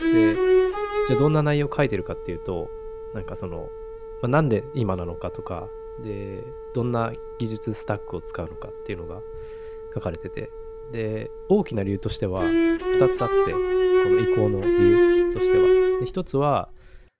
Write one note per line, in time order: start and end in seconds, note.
0.00 0.34 E4
0.34 0.71 F#4
0.72 1.43 G#4
1.43 12.40 A4
12.40 12.77 E4
12.80 13.16 F#4
13.18 13.51 G4
13.51 14.60 F#4
14.62 15.35 F4
15.35 16.08 F#4